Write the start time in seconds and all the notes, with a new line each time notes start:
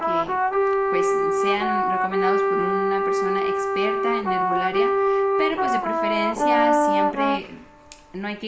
0.00 E4
0.27 F#4
0.52 G4
1.59 F#4
2.11 G4
4.25 F#4
4.73 G4
5.57 F#4
5.83 E4
6.38 D4
7.14 C#4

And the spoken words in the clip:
que pues sean recomendados por una persona experta en herbolaria, pero pues de preferencia siempre no hay que